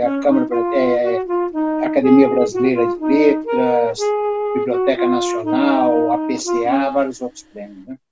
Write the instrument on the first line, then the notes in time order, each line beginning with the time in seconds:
saxophone
0.00 C#4
0.27 D#4
0.48 F4
1.01 F#4
1.25 F4
1.51 D#4
2.01 G#4
2.51 F#4
2.72 F4
2.98 D#4
3.44 A#4
3.97 G#4
4.68 F#4
4.94 F4
5.42 D#4
6.43 F4
6.65 C#4